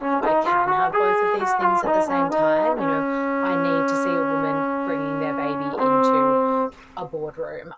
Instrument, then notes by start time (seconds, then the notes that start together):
trombone
0.00 C#4
0.25 D#4
0.46 F4
0.67 F#4
0.93 G#4
1.40 F#4
1.61 F4
1.86 D#4
2.07 C#4
2.30 D#4
2.77 C#4
5.79 C4